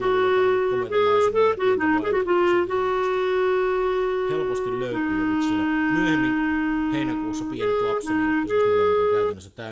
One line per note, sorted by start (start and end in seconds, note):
0.00 0.87 F#4
0.88 1.32 G#4
1.32 1.54 A4
1.57 1.77 F#4
1.77 1.99 D#4
2.02 2.12 G#4
2.12 2.23 F#4
2.24 2.67 F4
2.67 4.89 F#4
4.91 7.57 D#4
7.57 8.01 G#4
8.02 8.46 D#4
8.46 9.34 G#4